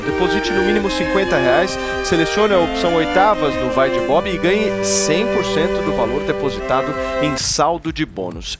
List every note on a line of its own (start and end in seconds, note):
0.00 0.42 D#4
0.00 0.41 G4
0.00 0.82 A#4
0.00 0.83 G5
0.42 0.84 D4
0.42 0.82 F4
0.82 2.07 C4
0.82 1.21 D#4
0.82 1.23 C5
0.82 1.65 G#5
1.21 1.62 F4
1.21 1.67 D5
1.65 2.47 G4
1.65 2.87 D#5
1.65 2.47 G5
2.07 2.48 A#3
2.48 2.90 A3
2.48 2.89 C4
2.48 3.32 F5
2.87 3.28 B3
2.87 3.30 D4
2.87 3.28 D5
3.28 4.09 C4
3.28 3.72 D#4
3.28 4.14 C5
3.28 3.70 D#5
3.70 4.12 F4
3.70 6.58 D5
4.09 6.55 G3
4.09 7.38 G4
4.09 6.61 B4
6.59 7.38 C4
6.59 7.38 C5
6.59 7.38 E5